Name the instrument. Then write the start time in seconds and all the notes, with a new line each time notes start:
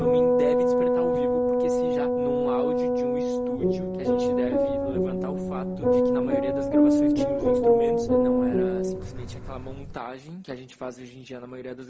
tuba
0.00 B3
3.61 F#3
4.05 B3
4.51 C#4
4.93 F#3
5.82 B3
6.28 C#4
6.71 D4
7.17 C#4
7.43 B3
7.62 A#3
8.08 B3
8.52 F#3